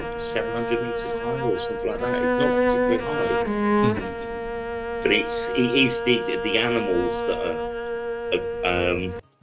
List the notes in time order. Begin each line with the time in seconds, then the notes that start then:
0.00 A#3
1.99 B3
2.99 A#3
3.45 G#3
3.99 A#3